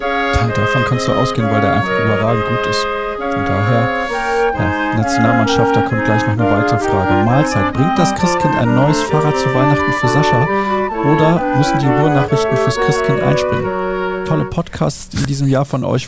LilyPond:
<<
  \new Staff \with { instrumentName = "flute" } { \time 4/4 \tempo 4 = 132 f''4 dis''2 f''4 | dis''2. f''4~ | f''4 g''4 gis''4 f''4 | g''4 gis''4 f''4 g''4 |
gis''4 g''4 a''4 ais''4~ | ais''4 a''8 b''8 a''4 b''4 | a''4 g''4 fis''4 e''4 | fis''8 e''8 d''4 cis''2 | }
  \new Staff \with { instrumentName = "oboe" } { \time 4/4 cis''4 c''4 dis''4 cis''4~ | cis''4 c''2 cis''4~ | cis''2 c''4 gis'4 | ais'4 gis'4 f'4 ais'4 |
c''8 d''8 dis''4 d''8 c''8 ais'8 c''8 | d''1 | cis''4 b'4 a'8 b'8 cis''4~ | cis''4. b'8 ais'2 | }
  \new Staff \with { instrumentName = "clarinet" } { \time 4/4 gis'1 | ais'4 gis'2.~ | gis'4 ais'4 dis'4 cis'4~ | cis'4 dis'4 ais'8 gis'8 g'8 f'8 |
dis'8 d'8 c'4 f'8 dis'8 d'4 | g'2 fis'4 g'8 fis'8 | e'4 d'8 e'8 fis'8 gis'8 a'8 g'8 | fis'1 | }
  \new Staff \with { instrumentName = "bassoon" } { \time 4/4 cis'4 gis4 c'4 cis'4 | fis4 gis2 cis'4 | c'4 ais4 gis4 cis'8 c'8 | ais4 c'4 d'4 dis'8 d'8 |
c'4 gis8 g8 f4 g8 a8 | ais8 c'8 d'4 d4 g4 | a4 b8 cis'8 d'4 a4 | ais4 b4 fis2 | }
>>